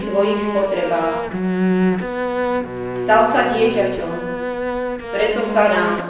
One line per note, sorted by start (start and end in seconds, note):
0.00 0.64 G#3
0.64 1.31 A#3
1.32 1.98 F#3
2.00 2.64 B3
2.64 3.98 B2
3.99 4.99 B3
5.00 5.31 A#3
5.31 5.98 G#3